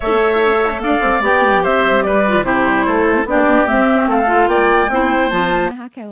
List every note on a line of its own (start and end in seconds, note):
0.00 0.83 A3
0.00 1.22 A4
0.00 0.81 C#5
0.00 0.81 E5
0.81 1.00 D4
0.81 1.62 D5
0.81 1.22 F5
1.00 1.21 C4
1.22 1.62 B3
1.22 2.24 G4
1.22 1.64 G5
1.62 2.04 C4
1.62 2.03 C5
1.62 2.03 E5
2.03 2.43 G3
2.03 2.45 B4
2.03 2.43 D5
2.28 2.43 F4
2.43 2.84 C3
2.43 3.25 E4
2.43 2.86 G4
2.43 3.25 C5
2.86 3.25 A3
2.86 3.26 A4
3.25 3.66 B3
3.25 3.67 D4
3.25 4.09 G4
3.25 3.67 D5
3.67 4.26 C4
3.67 4.07 C4
3.67 4.08 E5
4.07 4.47 A3
4.07 4.49 A4
4.07 4.48 F5
4.26 4.87 F4
4.47 4.88 A#3
4.47 4.90 D5
4.47 5.29 G5
4.88 5.29 C4
4.88 5.31 E4
4.88 5.71 C5
5.29 5.71 F3
5.29 5.71 F4
5.29 5.70 A5